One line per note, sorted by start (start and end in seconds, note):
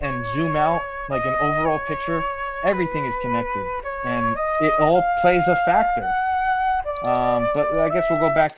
0.01 1.10 C#5
1.10 1.65 D#5
1.65 2.72 C#5
2.72 3.81 B4
3.83 4.35 C#5
4.35 4.90 D#5
4.94 6.00 F5
6.00 6.82 F#5
6.84 7.89 D5
7.89 8.44 E5